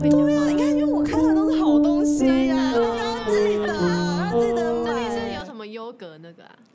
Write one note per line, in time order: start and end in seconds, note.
0.00 1.08 D4
1.12 1.64 D#4
1.64 2.18 D4
2.19 2.71 C4
2.71 3.24 A#3
3.24 3.78 G#3
3.78 4.31 F3
4.31 5.38 A#3